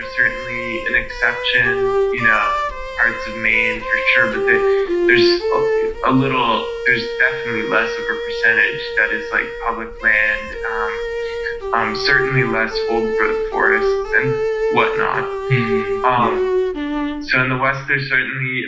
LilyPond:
\new Staff \with { instrumentName = "viola" } { \time 4/4 \tempo 4 = 111 c''2 b'4 g'4 | d''4 c''4. b'8 c''4 | g'4 f'4 a'4 ais'4~ | ais'1~ |
ais'2~ ais'8 c''4 ais'8~ | ais'4. g'2 a'8~ | a'4 g'4 a'2 | g'2 fis'4 d'4 | }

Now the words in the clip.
are certainly an exception. You know, parts of Maine for sure, but the, there's a, a little, there's definitely less of a percentage that is like public land. Um, um, certainly less old growth forests and whatnot. Hmm, Um, So in the West, there's certainly